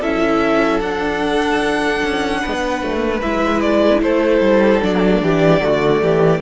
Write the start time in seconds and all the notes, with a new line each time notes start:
0.00 C#4 E4 A4 E5
0.80 D4 F#5
2.03 C#4
2.41 B3 B4
2.81 A3
3.21 G#3 E4 E5
3.60 D5
4.01 A3 A4 C5
4.40 G3
4.82 F#3 D4 D5
5.22 E3 G4
5.60 D3 A3 F#4
6.02 E3 G4